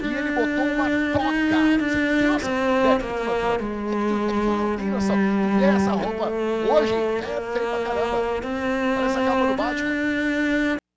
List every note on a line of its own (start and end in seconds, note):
0.00 1.20 D4
1.20 1.79 D#4
1.79 2.39 D4
2.42 3.00 C4
3.00 3.59 A#3
3.59 4.78 G#3
4.78 5.98 G3
6.03 7.23 A3
7.23 8.42 A#3
8.42 9.58 C4
9.58 10.78 D4